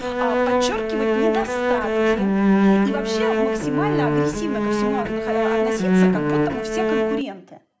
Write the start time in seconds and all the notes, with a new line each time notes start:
0.00 B3
0.73 A3
1.46 B3
1.82 A3
2.17 G3
2.87 A3
3.62 D3
4.33 G#3
5.07 A3
5.79 F#3
6.13 D3
6.52 A3